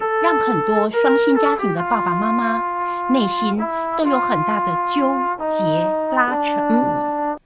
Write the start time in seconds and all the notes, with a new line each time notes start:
0.00 A4
0.92 A#4
1.35 A4
1.58 G4
1.78 F4
3.58 E4
4.04 F4
5.38 D#4
6.28 D4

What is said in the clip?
让很多双薪家庭的爸爸妈妈内心都有很大的纠结拉扯。嗯，